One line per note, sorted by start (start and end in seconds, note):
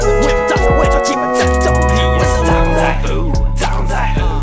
0.00 0.56 G#3
0.00 0.58 G#4
0.00 0.59 B4
0.00 1.15 E5
0.58 1.13 A#3
0.58 2.39 F#4
0.58 1.13 C#5
1.13 1.68 B3
1.13 2.94 B4
1.13 2.41 D#5
1.68 2.38 B2
2.39 2.94 E3
2.39 2.68 E4
2.39 2.94 G#5
2.68 2.94 D#4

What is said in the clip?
我用大肠伪装基本战斗力。我是打工仔，哦打工仔，